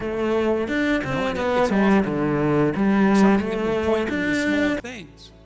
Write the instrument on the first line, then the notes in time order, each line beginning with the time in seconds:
cello
0.00 A3
0.68 D4
1.04 C4
1.35 B3
1.70 G3
2.05 D3
2.76 G3
3.39 A3
4.09 D4